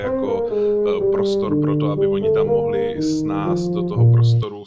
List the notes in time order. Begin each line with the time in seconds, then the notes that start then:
0.03 C4
0.27 A#3
0.49 G#3
0.99 G3
1.47 D3
1.96 G3
2.21 A3
2.46 A#3
2.95 D#3
3.44 F3
3.95 A#2